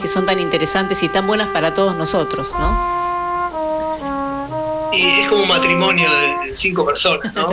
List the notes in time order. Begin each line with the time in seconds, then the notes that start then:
0.00 G4
2.52 F4
3.51 D#4
3.99 C#4
4.49 D#4
5.01 C#4
5.49 C4
5.97 F4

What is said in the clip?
que son tan interesantes y tan buenas para todos nosotros, ¿no? Y es como un matrimonio de cinco personas, ¿no?